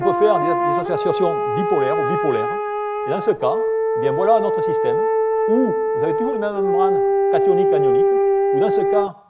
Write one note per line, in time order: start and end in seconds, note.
0.00 0.85 F4
0.85 3.38 G#4
3.40 6.53 A4
6.53 9.07 G4